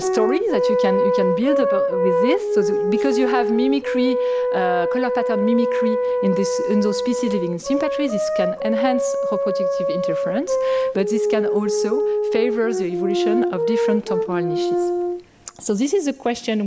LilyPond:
\new Staff \with { instrumentName = "horn" } { \time 4/4 \tempo 4 = 126 fis'4 b'2 cis''4 | b'4 gis'2. | b'1~ | b'1 |
cis''4 dis''4 cis''2~ | cis''2 c''4 gis'4~ | gis'2~ gis'8 fis'8 f'4~ | f'8 ais'4 a'8 f'2 | }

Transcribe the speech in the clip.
story that you can you can build up with this. So the, because you have mimicry, uh, color pattern mimicry in this in those species living in sympatry, this can enhance reproductive interference, but this can also favor the evolution of different temporal niches. So this is a question